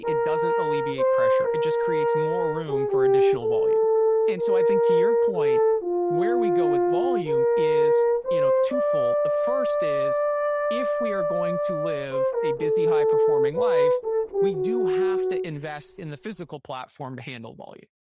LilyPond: \new Staff \with { instrumentName = "horn" } { \time 4/4 \tempo 4 = 124 ais'2 c''4 ais'4~ | ais'4. gis'8 g'4 a'4~ | a'4 ais'2 a'4 | f'2. ais'4~ |
ais'4 c''4 d''2~ | d''1~ | d''4 c''8 ais'8 a'2 | b'4 a'8 g'8 fis'2 | }